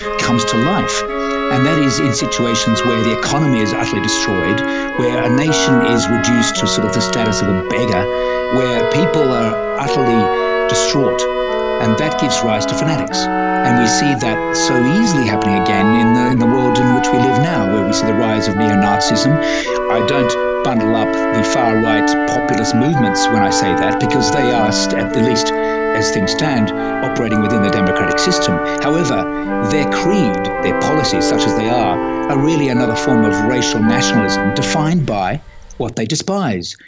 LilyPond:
<<
  \new Staff \with { instrumentName = "flute" } { \time 4/4 \tempo 4 = 55 dis''4 e''4 dis''4 cis''4~ | cis''4 e''2 dis''4 | e''4 fis''8 e''8 dis''4 e''4 | fis''4 gis''4 fis''8 gis''16 a''16 gis''8 fis''8 |
e''4 fis''8 e''8 d''4 e''4 | fis''4 g''4 fis''8 e''4.~ | e''4 d''2 b'4 | c''8 b'8 a'2 b'4 | }
  \new Staff \with { instrumentName = "oboe" } { \time 4/4 c''4 cis''4 c''4 gis'4~ | gis'4 fis'8 gis'8 ais'4 b'4~ | b'4 cis''4 b'2 | a'4 gis'4 cis''4 b'4~ |
b'8 a'4. b'4 a'4~ | a'4 g'8 a'8 b'4 a'4~ | a'8 g'8 fis'2 g'4~ | g'2 fis'4 g'4 | }
  \new Staff \with { instrumentName = "clarinet" } { \time 4/4 gis'2~ gis'8 fis'8 e'4~ | e'8 dis'8 cis'4 fis'2 | gis'4 fis'2 b8 cis'8 | dis'4 e'2 d'4 |
e'4 d'8 e'8 fis'4 e'4 | d'8 cis'8 d'2. | cis'4 d'2. | c'8 d'8 e'4 d'2 | }
  \new Staff \with { instrumentName = "bassoon" } { \time 4/4 gis4 cis'4 gis4 cis4 | cis'8 b8 ais8 gis8 fis4 b4 | ais8 gis8 ais4 b8 a8 gis4 | fis4 e4 a4 b4 |
cis'4 d'4 b4 cis'4 | d'4 b4 a8 g8 a4 | a,4 d2 g8 fis8 | e8 d8 c4 d4 g4 | }
>>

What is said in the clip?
comes to life. And that is in situations where the economy is utterly destroyed, where a nation is reduced to sort of the status of a beggar, where people are utterly distraught. And that gives rise to fanatics. And we see that so easily happening again in the in the world in which we live now, where we see the rise of neo-Nazism. I don't bundle up the far right populist movements when I say that, because they are, at the least as things stand, operating within the democratic system. However, their creed, their policies, such as they are, are really another form of racial nationalism defined by what they despise.